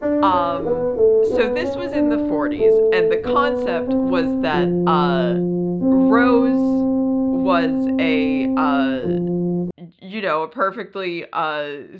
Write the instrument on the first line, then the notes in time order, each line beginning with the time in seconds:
tuba
0.01 D4
0.30 C#4
0.65 B3
0.96 A3
1.30 B3
1.62 C#4
1.92 D4
2.58 A3
3.24 B3
3.87 C4
4.52 F3
5.80 C4
9.03 F3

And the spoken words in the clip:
Um so this was in the 40s and the concept was that uh Rose was a uh you know, a perfectly uh